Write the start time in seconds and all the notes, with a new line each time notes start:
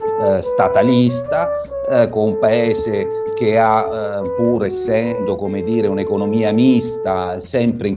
0.00 A4
0.42 B4
1.05 C#5
1.25 D5
1.68 C#5
2.10 A4
4.17 B4
4.58 F#4
4.99 B4
5.43 A4